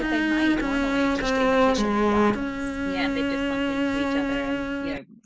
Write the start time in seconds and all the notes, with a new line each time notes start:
0.00 D#4
0.60 C#4
1.21 C4
1.76 G#3
2.34 C#4